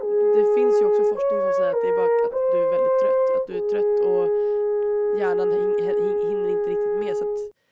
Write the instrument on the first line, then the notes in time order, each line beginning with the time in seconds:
horn
0.00 G#4
1.15 C#5
1.73 A#4
2.32 C5
3.50 G#4